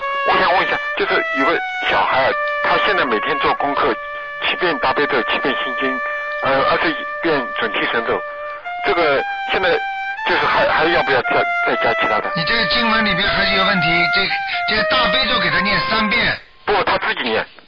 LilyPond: \new Staff \with { instrumentName = "trumpet" } { \time 4/4 \tempo 4 = 118 cis''4 d''4 e''4 fis''4 | e''8 d''4. cis''4 d''4~ | d''1~ | d''1~ |
d''4 f''4 g''2 | a''4 g''4 f''4 e''4 | d''2 e''4 f''4 | g''8 f''8 dis''4 d''8 c''4. | }